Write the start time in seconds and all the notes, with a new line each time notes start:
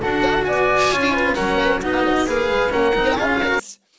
0.00 D4 F#4 A4 F#5
0.44 B3 D5 G#5
0.91 C#4 F4 C#5
1.14 B4
1.34 F#3 C#4 A#4 F#5
1.80 B3 D#4 F#4 D#5
2.26 A#3 G#4 B4 F5
2.49 G#3
2.70 A#3 C#4 A#4 F#5
2.95 C4 D#4
3.16 C#4 F4 G#4 F5
3.41 F#4 A#4